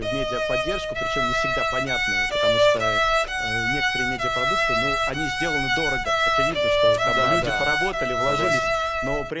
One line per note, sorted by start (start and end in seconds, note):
0.01 0.95 D#5
0.95 1.86 E5
1.86 2.30 F#5
2.30 2.77 D5
2.79 3.26 E5
3.27 4.18 F#5
4.18 5.11 E5
5.13 6.05 F#5
6.05 6.51 E5
6.54 6.97 D5
6.97 7.44 E5
7.46 7.92 F#5
7.92 9.31 E5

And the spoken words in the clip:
в медиаподдержку, причем не всегда понятную, потому что э, некоторые медиапродукты, ну, они сделаны дорого. Это видно, что там Да, люди да. поработали, вложились, Согласен. но при